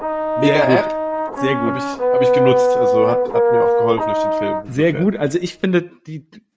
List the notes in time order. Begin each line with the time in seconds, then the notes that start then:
0.00 D#4
1.35 C#4
1.97 B3
3.31 A#3
3.98 D#4